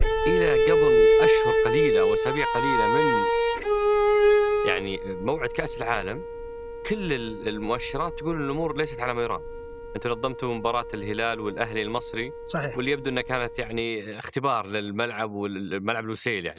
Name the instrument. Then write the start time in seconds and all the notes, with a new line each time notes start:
violin
0.02 A4
2.37 A#4
3.63 G#4
4.77 A#4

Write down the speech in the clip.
إلى قبل أشهر قليلة أو أسابيع قليلة من يعني موعد كأس العالم كل المؤشرات تقول ان الأمور ليست على ما يرام. أنتم نظمتوا مباراة الهلال والأهلي المصري صحيح. واللي يبدو انها كانت يعني اختبار للملعب والملعب الوسيل يعني.